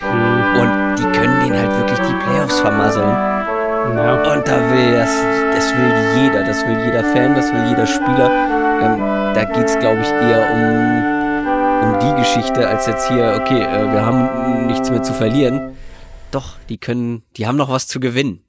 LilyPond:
<<
  \new Staff \with { instrumentName = "flute" } { \time 4/4 \tempo 4 = 122 b'2 a'4 b'4 | cis''4 d''2 cis''4 | d''4 e''2.~ | e''2~ e''16 fis''4.~ fis''16~ |
fis''16 g''4 fis''4 e''4.~ e''16~ | e''16 fis''2. g''8.~ | g''16 f''4 e''2~ e''8.~ | e''1 | }
  \new Staff \with { instrumentName = "oboe" } { \time 4/4 g'2 a'4 g'4~ | g'4 fis'4 e'2 | fis'4 a'2.~ | a'1~ |
a'16 b'4 fis'4 b'4 a'8.~ | a'2.~ a'16 g'8.~ | g'1~ | g'1 | }
  \new Staff \with { instrumentName = "clarinet" } { \time 4/4 d'1 | e'8 g8 d'8 cis'8 b4 a4~ | a4 cis'2.~ | cis'2~ cis'16 d'4.~ d'16~ |
d'2.~ d'16 cis'8.~ | cis'16 d'2.~ d'8.~ | d'4~ d'16 c'2~ c'8.~ | c'1 | }
  \new Staff \with { instrumentName = "bassoon" } { \time 4/4 g,4 g4 fis4 g4 | fis8 e8 b8 a8 g4 a4 | d4 a2.~ | a2~ a16 d'4 cis'8.~ |
cis'16 b4 a4 g4 a8.~ | a16 d2. b8.~ | b4~ b16 c'2~ c'8. | c1 | }
>>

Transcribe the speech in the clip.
Hm. Und die können denen halt wirklich die Playoffs vermasseln. Ja. Und da will das, das will jeder, das will jeder Fan, das will jeder Spieler. Ähm, da geht's, glaube ich, eher um, um die Geschichte, als jetzt hier, okay, äh, wir haben nichts mehr zu verlieren. Doch, die können, die haben noch was zu gewinnen.